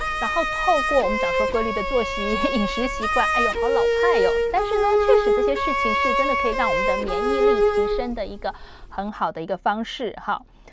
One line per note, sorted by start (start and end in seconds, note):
0.00 1.01 D#5
1.02 1.53 C5
1.54 3.02 C#5
3.02 3.53 D#5
3.54 4.55 A#4
4.55 5.55 G#4
5.55 6.53 C#5
6.53 7.03 C5
7.07 8.08 G#4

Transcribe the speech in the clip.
然后透过我们讲说规律的作息、 饮食习惯，哎呦，好老派哟，但是呢，确实。这些事情是真的可以让我们的免疫力提升的一个很好的一个方式，哈。